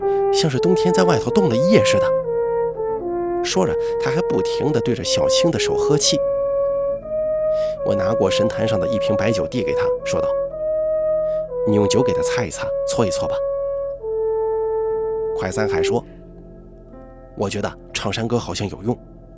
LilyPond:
\new Staff \with { instrumentName = "horn" } { \time 4/4 \tempo 4 = 120 g'4 a'4. ais'8 c''4~ | c''8 ais'4 a'8 f'4 ais'4~ | ais'2 c''4 gis'4 | cis''2 dis''4. cis''8~ |
cis''8 c''8 cis''2 b'4 | cis''4 dis''2 b'4~ | b'4 cis''2. | a'2. g'4 | }